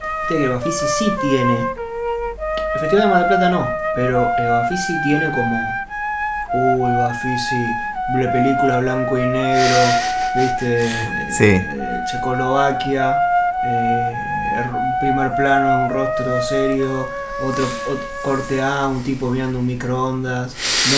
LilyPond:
\new Staff \with { instrumentName = "flute" } { \time 4/4 \tempo 4 = 102 dis''4 d''4 c''4 ais'4 | dis''4 f''4 dis''4 f''4 | g''2 gis''4 f''8 fis''8 | gis''4. fis''8 f''4 dis''4 |
f''4 fis''4 gis''2 | fis''2 f''4 fis''4 | gis''4 fis''4 f''4 dis''4~ | dis''8 cis''2.~ cis''8 | }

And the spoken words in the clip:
Viste que el Bafisi sí tiene. El Festival de Mar del Plata no, pero el Bafisi tiene como. Uy, Bafisi, la película blanco y negro, viste. Sí. Eh, Checoslovaquia, eh, er- primer plano, un rostro serio, otro, ot- corte A, un tipo mirando un microondas,